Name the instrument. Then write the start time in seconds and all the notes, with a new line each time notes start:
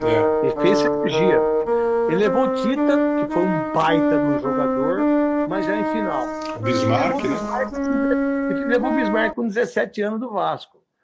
bassoon
0.00 D#3
0.55 D3
1.10 D#3
1.65 A#3
2.23 C4
2.74 D4
3.29 D#4
3.87 D4
4.42 C4
4.95 D4
5.49 D#4
6.62 C4
7.17 G#3
7.69 C#4
8.81 D#4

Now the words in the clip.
É. Ele fez cirurgia. Ele levou o Tita, que foi um baita de um jogador, mas já em final. O Bismarck, levou, né? com levou o Bismarck com 17 anos do Vasco.